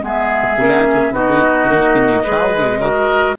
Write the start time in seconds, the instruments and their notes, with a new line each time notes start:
0.00 bassoon G#3, clarinet B3, oboe G#4, flute E5
0.59 bassoon A#3, clarinet C#4
1.11 bassoon B3, clarinet D#4, oboe F#4, flute D#5
1.68 bassoon A#3
2.23 bassoon G#3, clarinet G#4, oboe B4
2.80 clarinet F#4, oboe A#4